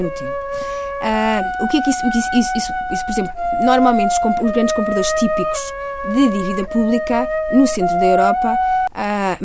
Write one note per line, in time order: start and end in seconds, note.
0.00 1.10 C#5
1.10 3.32 F#5
3.34 4.43 F5
4.43 5.54 D#5
5.54 6.65 C#5
6.66 7.77 D#5
7.79 8.32 F5
8.32 8.87 F#5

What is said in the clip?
no tempo. Uh, o que é que isso, isso, isso, isso, por exemplo, normalmente os, os grandes compradores típicos de dívida pública no centro da Europa, uh,